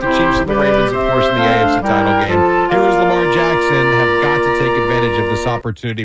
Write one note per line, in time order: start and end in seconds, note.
0.00 0.45 C3
0.00 0.45 E4
0.00 0.45 G4
0.00 0.46 C5
0.45 0.90 G3
0.45 1.35 G4
0.45 0.91 B4
0.45 0.92 D5
0.91 1.36 C4
0.91 1.81 C5
0.91 1.37 E5
1.36 1.80 A3
1.36 1.58 C4
1.36 1.82 F5
1.59 1.81 D4
1.80 2.25 G3
1.80 2.26 E4
1.80 2.27 A#4
1.80 2.27 G5
2.26 2.70 F3
2.26 5.61 F4
2.26 2.68 A4
2.26 2.69 A5
2.68 5.61 A#3
2.68 5.59 D5
2.68 3.13 F5
3.15 5.61 A#5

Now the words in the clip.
the Chiefs and the Ravens, of course, in the AFC title game. Here is Lamar Jackson, have got to take advantage of this opportunity